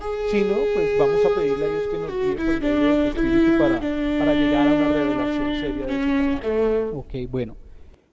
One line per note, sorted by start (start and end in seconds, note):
0.00 2.08 G#4
2.08 2.34 F#4
2.38 2.61 E4
2.61 3.13 D4
3.15 3.80 E4
3.80 5.87 D4
5.87 6.39 C#4
6.42 6.94 A3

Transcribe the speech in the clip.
sino pues vamos a pedirle a Dios que nos guíe por medio de su espíritu para, para llegar a una revelación seria de su palabra. Ok, bueno.